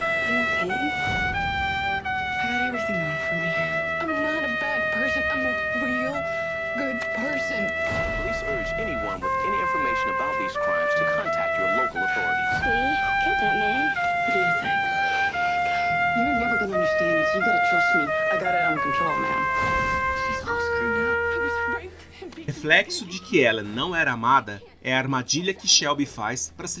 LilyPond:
\new Staff \with { instrumentName = "trumpet" } { \time 4/4 \tempo 4 = 88 e''4 fis''4 g''4 fis''4 | e''2 dis''2~ | dis''4 e''2.~ | e''4. c''2 d''8~ |
d''8 e''4 fis''4 g''4.~ | g''8 f''4 g''4 f''4.~ | f''8 dis''4 f''4 dis''8 f''8 cis''8 | c''2 ais'2 | }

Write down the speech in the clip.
Are You okay? I got everything going for me. I'm not a bad person. I'm a real good person. Police urge anyone with any information about these crimes to contact your local authorities. We killed that man. What do you think? You're never gonna understand it, so you gotta trust me. I got it under control, man. She's all screwed up. I was raped and beaten. Reflexo de que ela não era amada é a armadilha que Shelby faz para se